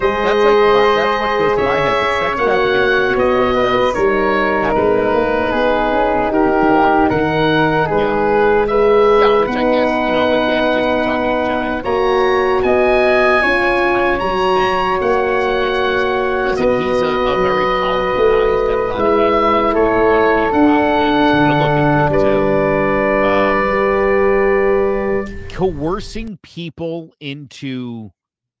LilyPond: <<
  \new Staff \with { instrumentName = "oboe" } { \time 4/4 \tempo 4 = 76 dis''2 e''4 fis''4 | dis''4 cis''4 b'2 | ais'4 fis''4 b'4 e''4 | fis''2. ais''4 |
gis''2 ais''4 fis''4~ | fis''4 dis''2. | e''4 cis''4 fis''2 | d''1 | }
  \new Staff \with { instrumentName = "flute" } { \time 4/4 c''2 cis''2~ | cis''8 b'8 ais'2 gis'4 | g'4 ais'4 gis'4 b'4~ | b'2. cis''4 |
dis''4 cis''2.~ | cis''4 b'2.~ | b'4 a'2. | b'1 | }
  \new Staff \with { instrumentName = "horn" } { \time 4/4 gis'2. fis'4~ | fis'4 dis'2.~ | dis'2. gis'4 | dis'2. fis'4~ |
fis'4 f'4 fis'2~ | fis'1 | e'2 d'2~ | d'2 g'2 | }
  \new Staff \with { instrumentName = "tuba" } { \time 4/4 gis2 cis'4 ais4 | b4 g4 gis8 ais8 b8 cis'8 | dis'4 dis4 gis2 | b2. ais4 |
b4 cis'4 fis4 ais4~ | ais4 b4 fis4 a4 | gis4 a4 d'4 d4 | g1 | }
>>